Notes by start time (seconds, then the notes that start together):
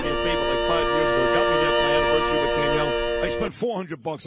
0.00 A#3 F4 D5 A#5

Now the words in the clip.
me a favor like five years ago. He got me there for my anniversary with Danielle. I spent 400 bucks.